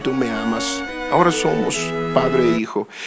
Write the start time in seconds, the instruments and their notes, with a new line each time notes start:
0.00 cello A#3, viola C#4, violin C#5 F#5
0.86 cello B3, viola D#4, violin B4
1.31 violin A4
1.72 cello E3, viola B3, violin G#4 E5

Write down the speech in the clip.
tú me amas, ahora somos Padre e Hijo.